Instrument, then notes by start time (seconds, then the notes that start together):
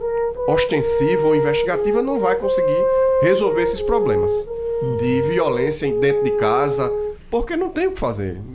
horn
0.00 A#4
0.35 B4
0.69 A#4
1.70 G#4
2.06 A#4
2.40 C5
3.42 A#4
3.75 G#4
4.47 A#4
5.80 G#4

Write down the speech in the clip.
ostensiva ou investigativa não vai conseguir resolver esses problemas hum. de violência dentro de casa, porque não tem o que fazer.